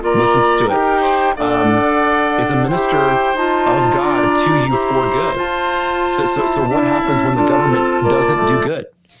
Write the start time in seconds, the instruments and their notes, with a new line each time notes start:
0.00 bassoon A#3, clarinet F4, oboe D5, flute A#5
0.69 bassoon D#4, clarinet G4, oboe A#4, flute G5
1.00 oboe C5
1.36 bassoon D4, clarinet A4, oboe D5, flute F#5
2.67 bassoon E4, oboe C5, flute G5
2.73 clarinet G4
3.34 bassoon D#4, clarinet F4, flute A5
4.01 bassoon D4, oboe D5, flute A#5
4.67 bassoon E4, clarinet G4, oboe C5
5.35 clarinet F4, bassoon F4, flute A5
6.36 bassoon E4
6.69 bassoon D4, clarinet E4, oboe E5
7.03 bassoon C#4
7.33 bassoon D4, clarinet F4, oboe A4
7.67 bassoon C4
8.02 bassoon A#3, oboe D5
8.36 bassoon A3